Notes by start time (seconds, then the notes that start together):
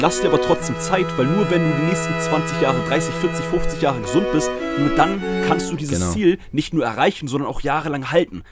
0.00 B3 F#4 B4 D#5
0.59 E3 G#4 E5
4.02 B3 F#4 D#5
4.57 C#4 E4 E5
5.17 F#3 C#4 A4 F#5